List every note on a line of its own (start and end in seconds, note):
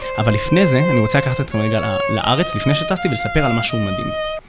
0.00 1.46 C5
1.50 2.21 C#5
2.21 2.94 D#5
2.96 3.69 F5
3.69 4.39 D#5